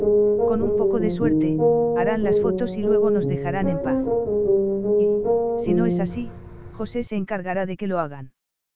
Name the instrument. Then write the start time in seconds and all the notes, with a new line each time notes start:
tuba
0.00 G#3
0.38 A#3
0.61 G#3
0.79 G3
0.98 F3
1.21 D#3
1.58 A#3
2.22 G#3
2.42 F#3
2.82 G#3
3.22 C#3
3.63 C#4
3.84 C4
4.06 A#3
4.25 G#3
4.45 G3
4.83 G#3
5.24 A#3
5.66 F3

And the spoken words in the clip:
Con un poco de suerte, harán las fotos y luego nos dejarán en paz. Y, si no es así, José se encargará de que lo hagan.